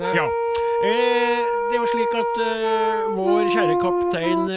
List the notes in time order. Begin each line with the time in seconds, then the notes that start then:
0.00 A#4
2.57 A4
3.19 F4
4.18 E4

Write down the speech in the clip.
det. Ja. Eh, det er jo slik at eh, vår kjære kaptein